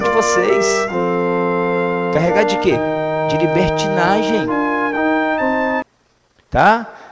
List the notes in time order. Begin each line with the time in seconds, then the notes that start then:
0.00 A#3 F4 A#4 D5
0.42 G3 G4 E5
0.88 F3 C4 A4 F5
2.25 A#3 D4 A#4
2.68 D#3 D#4 G5
4.05 D#4
4.47 D4 F4 G#5
4.93 D#4 G5
5.37 C4 C5 A5